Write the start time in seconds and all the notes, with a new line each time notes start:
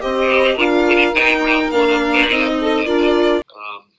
0.00 C4 G4 C5 D#5
0.55 D4 F4 A#4 F5
1.13 D#4 G5
1.70 A#3 D4 F5
2.29 C4 D#4 D#5
2.60 A4
2.84 D4 F4 A#4 D5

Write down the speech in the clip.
you know, we went Kwity Paye in round one. I'm very happy with that pick. Um,